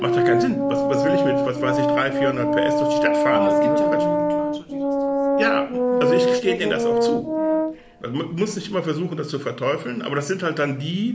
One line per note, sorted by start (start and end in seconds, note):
0.00 0.48 F4
0.48 1.51 C#4
1.53 2.05 D4
2.06 2.32 C#4
2.32 4.65 D4
4.69 5.68 C#4
5.68 6.42 B3
6.42 6.55 A#3
6.60 6.71 G#3
6.71 7.22 A#3
7.22 7.74 D#4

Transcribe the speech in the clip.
Macht doch keinen Sinn. Was, was will ich mit, was weiß ich, 300, 400 PS durch die Stadt fahren? Aber es gibt ja genügend Leute, die das trotzdem... Ja, also ich gestehe denen das auch zu. Ja. Also man muss nicht immer versuchen, das zu verteufeln, aber das sind halt dann die,